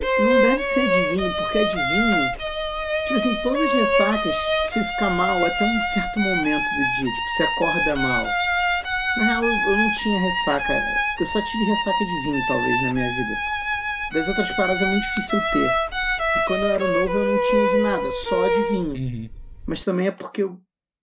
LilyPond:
\new Staff \with { instrumentName = "violin" } { \time 4/4 \tempo 4 = 102 c''4 cis''4 dis''4 f''4 | dis''2 cis''4 dis''4 | f''2~ f''8 fis''8 gis''4 | ais''4 gis''8 fis''8 f''4 fis''4 |
gis''4 ais''4 gis''4 ais''4~ | ais''4 a''4 gis''2 | fis''2 e''4 fis''8 e''8 | dis''8 cis''8 b'2 ais'4 | }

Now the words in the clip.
não deve ser de vinho, porque a de vinho. Tipo assim, todas as ressacas, você fica mal até um certo momento do dia. Tipo, você acorda mal. Na real, eu, eu não tinha ressaca. Eu só tive ressaca de vinho, talvez, na minha vida. Das outras paradas é muito difícil ter. E quando eu era novo, eu não tinha de nada, só de vinho. Uhum. Mas também é porque eu.